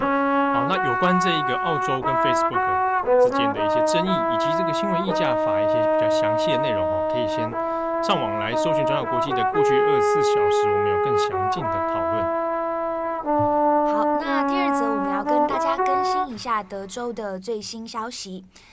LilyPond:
\new Staff \with { instrumentName = "trombone" } { \time 4/4 \tempo 4 = 118 cis'4. fis'2~ fis'8 | e'4 fis'4 b8 cis'8 dis'4 | e'2 dis'2~ | dis'2~ dis'8. e'4~ e'16~ |
e'8. dis'4 e'8 fis'8 gis'4~ gis'16~ | gis'2~ gis'16 fis'8 e'4~ e'16~ | e'2 d'2 | cis'2 d'8 e'8 fis'4 | }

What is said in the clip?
好，那有关这一个澳洲跟 Facebook 之间的一些争议，以及这个新闻议价法一些比较详细的内容哦，可以先上网来搜寻转角国际的过去二十四小时，我们有更详尽的讨论。好，那第二则我们要跟大家更新一下德州的最新消息。